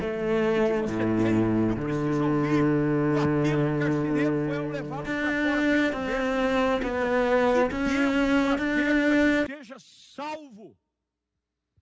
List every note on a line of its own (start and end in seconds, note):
0.00 0.87 A3
0.87 1.75 A2
1.75 5.05 D3
5.05 5.92 D4
5.92 6.81 C4
6.82 7.70 B3
7.70 8.58 C#4
8.58 9.46 D4